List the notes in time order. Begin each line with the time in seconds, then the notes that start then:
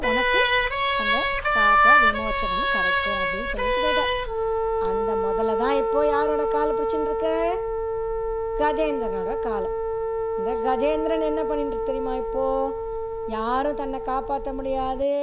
0.02 B4
0.70 C#5
1.44 D5
2.13 C#5
3.57 B4
4.27 A4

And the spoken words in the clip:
உனக்கு அந்த சாப விமோச்சனம் கிடைக்கும் அப்படின்னு சொல்லிட்டு போயிட்டார் அந்த முதல்ல தான் இப்போ யாரோட காலை பிடிச்சின்னு இருக்க கஜேந்திரனோட காலை. இந்த கஜேந்திரன் என்ன பண்ணிட்டு தெரியுமா இப்போது யாரும் தன்னை காப்பாற்ற முடியாது.